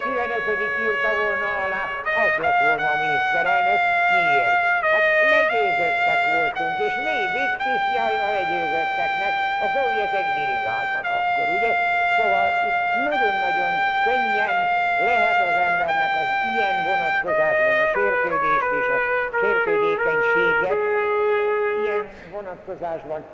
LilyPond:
\new Staff \with { instrumentName = "trumpet" } { \time 4/4 \tempo 4 = 87 cis''2. dis''8 f''8 | fis''4 f''2 dis''4 | f''4. fis''4. g''4~ | g''1 |
f''2. g''4~ | g''4 f''2 g''4~ | g''4 dis''4 b'8 cis''8 b'4 | ais'8 gis'8 ais'4 gis'2 | }